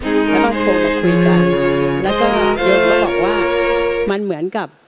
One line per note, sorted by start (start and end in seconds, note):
0.00 1.01 G#3
0.00 0.25 C4
0.00 0.49 D#4
0.00 0.26 G#4
0.26 0.50 C#4
0.26 0.51 A#4
0.49 1.01 D#4
0.49 2.03 G#4
0.49 1.04 C5
1.01 1.52 F3
1.01 2.05 F4
1.01 2.06 C#5
1.52 2.03 C#3
2.04 2.58 G#3
2.04 2.31 G#4
2.04 2.30 C5
2.04 2.56 D#5
2.31 2.56 F#4
2.31 2.57 A#4
2.56 3.04 A3
2.56 4.10 F4
2.56 3.06 C5
2.56 3.05 F5
3.04 4.06 A#3
3.04 4.08 A#4
3.04 4.07 C#5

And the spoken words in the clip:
แล้วก็โทรมาคุยกันแล้วก็โยมก็บอกว่ามันเหมือนกับ